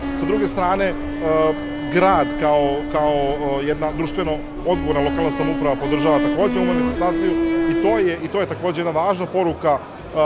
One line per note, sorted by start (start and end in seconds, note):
0.00 0.55 C#4
0.55 4.70 D4
4.70 5.81 C#4
5.84 6.39 D4
6.39 6.94 B3
6.95 8.05 E4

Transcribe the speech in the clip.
Sa druge strane, uh, grad kao, kao jedna društveno odgovorna lokalna samouprava podržava takođe u manifestaciju i to je, i to je takođe jedna važna poruka